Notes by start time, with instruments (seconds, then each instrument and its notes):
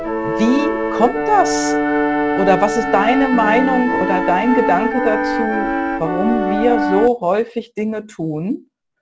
0.00 bassoon A3, clarinet E4, oboe A4, flute C#5
1.10 bassoon D3, clarinet D4, flute F#5
2.75 clarinet C#4
3.27 bassoon F#3, clarinet D4, flute A5
3.82 bassoon C#4, clarinet E4
4.37 bassoon A3, clarinet C#4
4.90 bassoon B3, clarinet D4, flute G5
5.46 bassoon C#4, clarinet E4
6.00 bassoon D4, clarinet F#4, flute F#5
6.55 clarinet D4, oboe F#4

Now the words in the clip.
wie kommt das oder was ist deine Meinung oder dein Gedanke dazu, warum wir so häufig Dinge tun